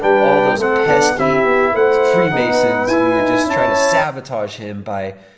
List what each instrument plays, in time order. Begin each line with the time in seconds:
0.00 tuba G3, trombone D4, horn B4, trumpet G5
0.56 tuba A3, trombone C4, horn A4, trumpet F#5
0.86 tuba B3, trombone D4
1.15 tuba C4, trombone E4, horn G4, trumpet E5
1.44 tuba B3
1.73 tuba A3, horn C5, trumpet F#5
2.30 tuba B3, trombone D#4, horn B4
2.87 tuba E4, trombone E4, trumpet G#5
3.17 tuba D#4
3.46 tuba C#4, horn C#5, trumpet A5